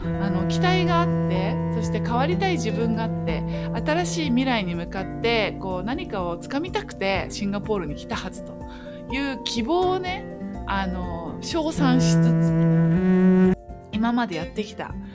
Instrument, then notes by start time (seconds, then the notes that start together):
cello
0.03 E3
4.71 B3
11.76 E3
12.94 F#3